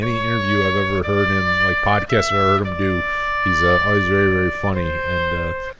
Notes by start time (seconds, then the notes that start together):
0.01 C#5
1.02 D5
2.08 E5
2.64 D5
4.73 C5